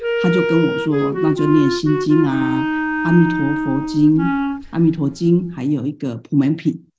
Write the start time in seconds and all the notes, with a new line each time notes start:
0.00 A#4
0.89 G#4
1.12 F#4
1.35 F4
1.83 F#4
2.07 F4
2.27 D#4
4.13 C#4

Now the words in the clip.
他就跟我说：“那就念《心经》啊，《阿弥陀佛经》、《阿弥陀经》，还有一个《普门品》。”